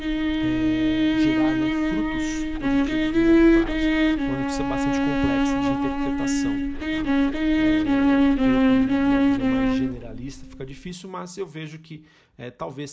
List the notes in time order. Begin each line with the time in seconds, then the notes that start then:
0.00 D#4
2.60 C#4
2.87 D#4
3.13 E4
3.68 D#4
4.17 C#4
6.80 D#4
7.04 C#4
7.33 D#4
7.85 C#4
8.37 C4
8.88 C#4
9.39 C4